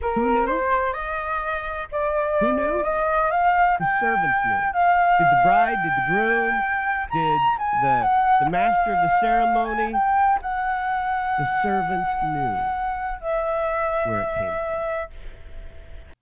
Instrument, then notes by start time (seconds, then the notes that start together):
flute
0.01 A#4
0.46 C5
0.93 D#5
1.91 D5
2.83 D#5
3.30 F5
3.79 G5
4.73 F5
5.65 G5
7.10 A#5
7.58 G#5
8.01 F#5
8.51 F5
9.65 G#5
9.92 G5
10.42 F#5
13.20 E5